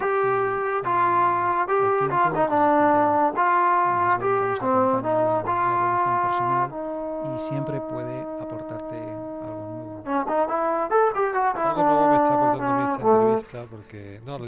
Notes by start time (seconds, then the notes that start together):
0.00 G4
0.84 F4
1.68 G4
2.10 F4
2.34 D#4
2.49 D4
3.36 F4
4.20 G4
4.60 C4
5.02 D#4
5.46 F4
6.69 D#4
10.05 C#4
10.28 D#4
10.48 E4
10.90 A4
11.15 G4
11.34 F#4
11.55 E4
11.75 D4
12.58 C#4
13.00 A3